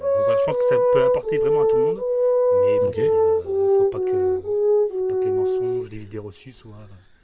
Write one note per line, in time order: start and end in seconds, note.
0.00 0.47 C#5
0.47 1.21 B4
1.23 1.97 A4
1.97 2.94 B4
2.94 3.43 A4
3.44 3.92 G4
3.92 4.41 F#4
4.43 4.89 G#4
4.89 5.87 F#4